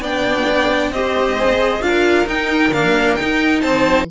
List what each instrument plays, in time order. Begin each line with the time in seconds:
0.00 cello B3, viola D4, violin D5 G5
0.90 cello C4, viola G4, violin C5 D#5
1.38 viola G#4
1.81 cello D4, viola F4, violin A#4 F5
2.26 cello D#4, viola D#4, violin G5
2.72 viola A#3, cello D4, violin F5
3.15 cello D#4, viola D#4, violin G5
3.60 cello C4, violin C5 A5